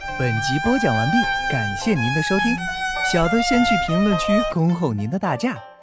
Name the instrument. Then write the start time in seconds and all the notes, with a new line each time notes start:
violin
0.00 G5
1.95 G#5
2.57 F#5
3.24 F5
3.88 D#5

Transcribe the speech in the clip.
本集播讲完毕，感谢您的收听。小的先去评论区恭候您的大驾，